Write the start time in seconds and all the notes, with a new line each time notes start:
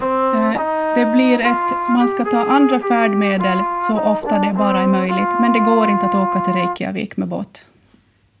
0.00 C4
0.57 D#4
1.44 F4
1.99 G4
2.25 G#4
2.81 G4
3.39 F4
3.94 D#4
4.25 D4
4.56 C4
5.07 F4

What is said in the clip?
Eh, det blir ett, man ska ta andra färdmedel så ofta det bara är möjligt. Men det går inte att åka till Reykjavik med båt.